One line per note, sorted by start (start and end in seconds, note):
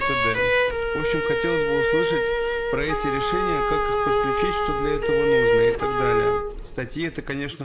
0.00 0.34 C#5
0.34 0.70 B4
0.70 2.87 A#4
2.88 5.02 G#4
5.02 5.74 A#4
5.79 6.52 G#4